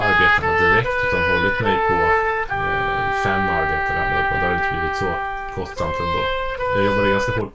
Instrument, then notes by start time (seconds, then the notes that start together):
oboe
0.00 G#4
0.41 A4
0.84 B4
1.64 A4
2.48 G4
5.76 C5
6.58 B4